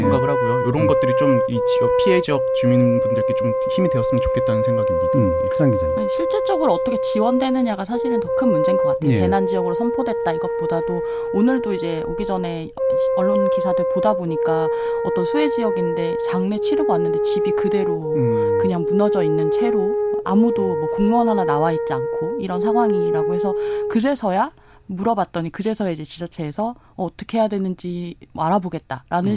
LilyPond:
\new Staff \with { instrumentName = "horn" } { \time 4/4 \tempo 4 = 80 b'4 c''4 b'4 c''4~ | c''1~ | c''2~ c''8 ais'8 c''4 | ais'1~ |
ais'4 c''2 ais'4~ | ais'2 gis'2 | ais'4 gis'2 ais'4~ | ais'2 gis'2 | }